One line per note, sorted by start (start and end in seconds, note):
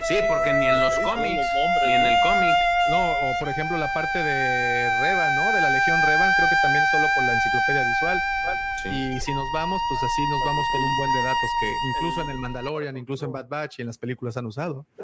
0.00 1.14 E5
1.14 3.44 F5
3.44 9.20 G5
9.25 12.69 A#5